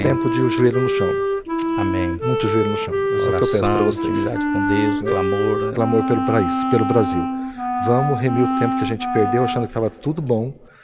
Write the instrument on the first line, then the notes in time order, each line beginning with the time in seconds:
clarinet
0.00 E4
0.70 G4
1.46 E4
2.18 A4
2.89 G4
3.59 F4
3.93 E4
4.31 D4
5.02 G4
5.74 C4
7.54 B3
8.22 C4
8.96 B3